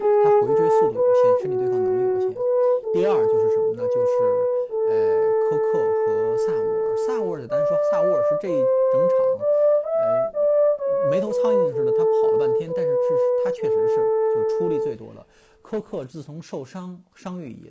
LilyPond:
\new Staff \with { instrumentName = "horn" } { \time 4/4 \tempo 4 = 128 gis'4 a'4 b'4 fis'4~ | fis'4 b'4 a'2 | b'2 a'2~ | a'1 |
d''2 c''2 | d''4 e''4 d''4 cis''4 | b'4 a'2 b'4~ | b'4 a'2. | }